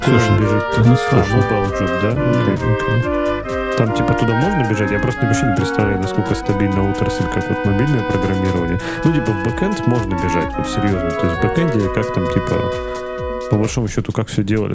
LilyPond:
<<
  \new Staff \with { instrumentName = "flute" } { \time 4/4 \tempo 4 = 140 f''4 d''4 f''4 g''4 | dis''4 d''4 c''4 d''4 | dis''4 f''4 g''4 gis''4 | f''4 fis''2.~ |
fis''1~ | fis''8 gis''2. a''8~ | a''8 gis''8 fis''8 e''4 fis''8 e''8 dis''8~ | dis''1 | }
  \new Staff \with { instrumentName = "oboe" } { \time 4/4 c''4 ais'4 d''2 | c''4 b'4 c''4~ c''16 b'8. | c''4 ais'2 gis'4~ | gis'4 fis'4 ais'4 b'4~ |
b'1~ | b'2.~ b'8 cis''8~ | cis''8 dis''4 cis''2 b'8~ | b'1 | }
  \new Staff \with { instrumentName = "clarinet" } { \time 4/4 f'4. g'8 gis'4 g'4~ | g'4 f'4 g'4 f'4 | g'4 f'4 dis'2 | cis'2 fis'8 e'8 dis'4~ |
dis'1~ | dis'8 e'2.~ e'8~ | e'8 dis'4 gis'4 fis'4.~ | fis'1 | }
  \new Staff \with { instrumentName = "bassoon" } { \time 4/4 a4 ais2 b4 | c'4 d'4 dis'4 d'4 | c'4 d'4 dis'4 c'4 | cis'4 ais4 fis4 b4~ |
b1~ | b8 e2 e'4 cis'8~ | cis'8 c'4 cis'8 b8 ais4 b8~ | b1 | }
>>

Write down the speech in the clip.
Ксюшиных. бежит? Он из А, Mobile Job, да? Окей, okay, да. Okay. Там типа туда можно бежать? Я просто вообще не представляю, насколько стабильна отрасль, как вот мобильное программирование. Ну, типа в бэкэнд можно бежать, вот серьезно. То есть в бэкэнде как там типа по большому счету, как все делали.